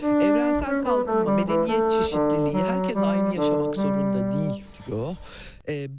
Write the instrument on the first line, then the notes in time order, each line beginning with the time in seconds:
bassoon
0.00 D4
0.66 C#4
0.83 B3
1.06 A3
1.25 G3
1.46 E3
1.66 A3
2.10 D3
2.52 F#3
2.93 G3
3.34 D3
3.75 G3